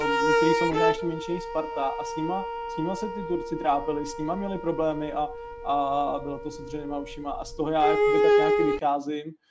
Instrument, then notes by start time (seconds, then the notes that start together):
violin
0.00 A#4
0.73 A4
0.96 A#4
7.80 G#4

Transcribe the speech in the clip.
některý jsou možná ještě menší než Sparta a s nima, s nima se ty Turci trápili, s nima měli problémy a, a bylo to s otřenýma ušima a z toho já jakoby tak nějaký vycházím,